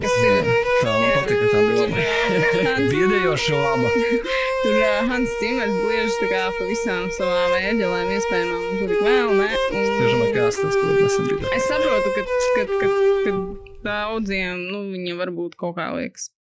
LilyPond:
\new Staff \with { instrumentName = "violin" } { \time 4/4 \tempo 4 = 142 b'4 ais'8 b'8 cis''4 gis'4~ | gis'8 ais'2 gis'8 fis'4 | ais'2 c''2 | ais'1~ |
ais'4 c''4 ais'2~ | ais'4 gis'4 g'8 c''8 ais'4~ | ais'8 gis'8 g'2 c''4~ | c''4 b'4 g'2 | }